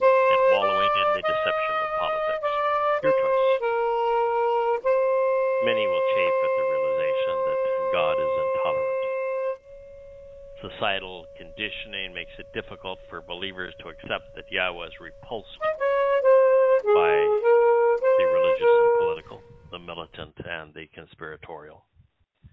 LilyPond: \new Staff \with { instrumentName = "saxophone" } { \time 4/4 \tempo 4 = 100 c''4 d''4 dis''2 | d''4 c''4 ais'2 | c''1~ | c''1 |
cis''1~ | cis''1~ | cis''2 dis''16 cis''8. c''4 | gis'4 ais'4 c''4 ais'4 | }